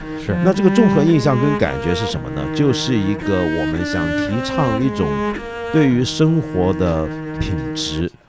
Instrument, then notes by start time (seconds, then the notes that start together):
cello
0.00 D#3
0.28 F3
0.53 G3
1.10 G#3
1.61 A#3
2.13 D#3
3.22 D#4
3.77 D4
4.30 C4
4.81 G#3
5.36 A#3
5.91 D#3